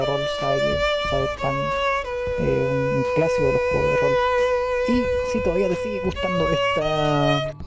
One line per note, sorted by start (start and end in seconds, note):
0.00 1.36 D5
1.37 2.04 C#5
2.04 6.13 B4
6.15 6.81 C#5
6.81 7.49 D#5